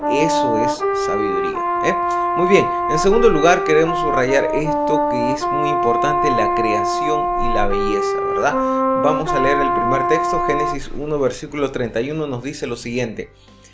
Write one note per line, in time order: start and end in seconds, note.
0.00 0.77 D4
0.79 1.54 G4
1.54 3.08 F4
3.11 3.86 G4
3.86 4.24 F4
4.24 4.63 D#4
4.63 5.40 D4
5.40 7.69 F4
7.69 8.46 G4
8.49 9.24 C4
9.24 10.78 F4